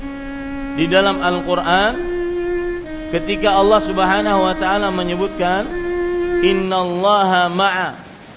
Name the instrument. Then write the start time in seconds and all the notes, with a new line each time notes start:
viola
0.00 C#4
1.92 F4
2.84 D#4
5.70 F4